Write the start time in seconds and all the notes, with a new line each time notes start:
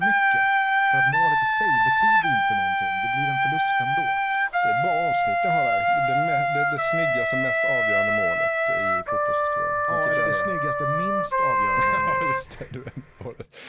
0.00 G5
1.12 A5
2.22 G5
4.52 F5
6.77 E5
9.06 D5
11.31 C5